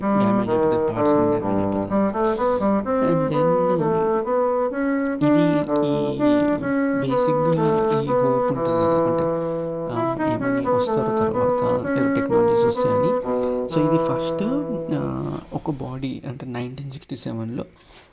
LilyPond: \new Staff \with { instrumentName = "bassoon" } { \time 4/4 \tempo 4 = 127 g4 dis4 d4 g,4 | g8 a8 b8 g8 c'4 b4 | a4 b4 cis'4 d'4 | d4 d'4 cis'4 b4 |
a4 b4 e2~ | e4 e'8 dis'8 cis'8 b8 a4 | b4 cis'4 ais4 b4 | b,4 e2. | }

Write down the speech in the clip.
డ్యామేజ్ అయిపోతుంది పార్ట్స్ అన్ని డ్యామేజ్ అయిపోతుంది అండ్ దెన్ ఇది ఈ బేసిక్గా ఈ హోప్ ఉంటుంది కదా. అంటే ఏమని వస్తారు తర్వాత ఏదో టెక్నాలజీస్ వస్తాయని. సో ఇది ఫస్ట్ ఒక బాడీ అంటే నైన్టీన్ సిక్స్టీ సెవెన్లో